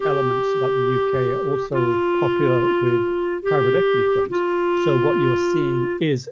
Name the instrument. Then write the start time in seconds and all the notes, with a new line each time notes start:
clarinet
0.00 G4
1.71 F4
3.42 G4
4.29 F4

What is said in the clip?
elements about the UK are also popular with private equity firms. So what you are seeing is